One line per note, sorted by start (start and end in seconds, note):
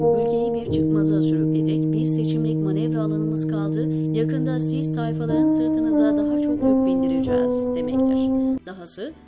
0.00 0.66 A#3
0.68 5.28 D#3
5.28 5.90 D#4
5.90 6.56 D4
6.60 7.26 C4
7.26 7.92 B3
7.92 8.57 C4